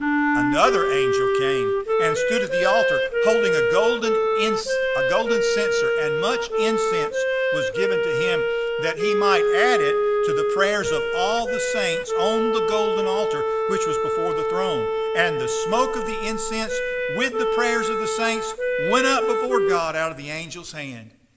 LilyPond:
\new Staff \with { instrumentName = "clarinet" } { \time 4/4 \tempo 4 = 97 d'4 g'2 a'8 b'8 | c''4 ais'4. a'4 c''8~ | c''8 ais'2 a'4 c''8~ | c''8 ais'2 gis'4.~ |
gis'4. ais'4 b'4 a'8~ | a'1~ | a'2. b'4 | a'2 b'4 a'8 g'8 | }